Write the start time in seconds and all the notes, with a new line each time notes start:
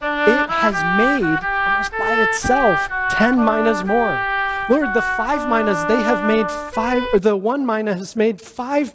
0.01 D4
0.47 E4
0.72 G4
1.21 F#4
1.41 G4
1.92 A4
2.42 G4
2.89 F#4
3.36 D4
3.86 G4
4.80 F#4
5.29 D4
6.72 B4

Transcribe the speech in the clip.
it has made almost by itself 10 minas more. Lord, the five minas, they have made five, or the one mina has made five